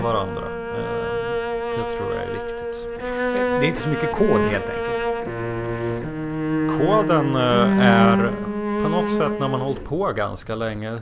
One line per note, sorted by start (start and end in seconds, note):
0.00 2.99 A#3
2.99 3.74 B3
3.79 4.16 A#3
4.16 4.53 G#3
4.54 5.26 A#3
5.26 6.01 A#2
6.03 7.50 D#3
7.50 8.25 G3
8.25 9.75 G#3